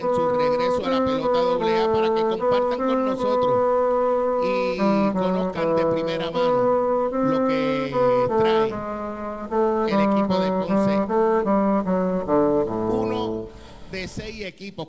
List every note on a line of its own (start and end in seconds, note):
0.00 0.79 B3
0.83 1.20 C4
1.20 1.58 B3
1.58 2.37 A3
2.39 2.77 B3
2.77 3.17 C4
3.17 4.74 B3
4.77 5.13 G3
5.13 5.53 F#3
5.54 6.31 E3
6.31 7.10 B3
7.10 7.89 C4
7.91 8.28 B3
8.28 8.67 A3
8.69 9.48 G#3
9.49 9.89 A3
9.89 10.27 G3
10.27 10.67 F#3
10.67 11.07 G3
11.07 11.44 A3
11.44 11.83 G3
11.85 12.24 F#3
12.25 12.65 D3
12.65 13.44 A2